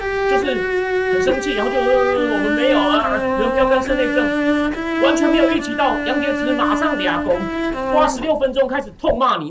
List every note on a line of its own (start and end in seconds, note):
0.00 0.42 G4
0.42 1.28 F#4
1.32 2.15 G4
2.15 3.01 D4
3.01 3.86 C4
3.87 4.73 D4
4.74 5.58 E4
5.58 7.29 D4
7.34 7.73 E4
7.73 8.16 C4